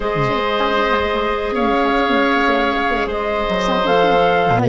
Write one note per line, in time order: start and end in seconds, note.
0.00 1.54 G#3
0.00 3.84 G#4
0.00 1.54 C5
0.00 1.55 D#5
1.54 3.06 C#4
1.54 3.07 C#5
1.54 3.08 F5
3.06 3.44 G#3
3.06 4.59 C5
3.06 3.86 D#5
3.48 3.86 F#3
3.85 4.59 F3
3.85 4.59 A4
3.85 4.59 F5